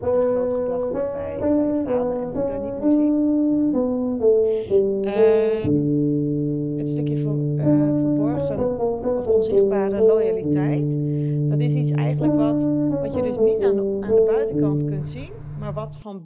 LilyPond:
\new Staff \with { instrumentName = "tuba" } { \time 4/4 \tempo 4 = 128 b2 cis'4 d'4 | b4 cis'4 d'2 | b4 a4 g4 a4 | d1~ |
d16 d'4. cis'8 b8 ais8 b8 a16~ | a16 g4 a4 d4.~ d16~ | d2 d'4. cis'8 | b8 a8 g4 a4 d4 | }